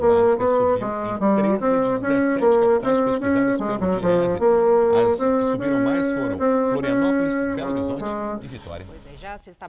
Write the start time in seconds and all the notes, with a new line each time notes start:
0.00 A#3
0.37 B3
0.80 G#3
1.19 G3
1.60 C4
2.01 C#4
2.39 A#3
2.83 C4
3.19 C#4
3.59 G#3
3.80 F#3
4.02 F3
4.39 A#3
5.18 C4
5.58 C#4
6.39 C4
6.81 C#4
7.59 C#3
7.99 G#3